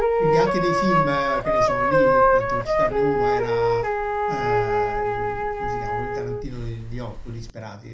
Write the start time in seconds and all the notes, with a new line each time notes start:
0.00 A#4
0.46 C#5
1.44 D#5
1.67 C#5
1.91 C5
2.39 C#5
2.65 D#5
2.91 G#4
3.39 A#4
3.83 G#4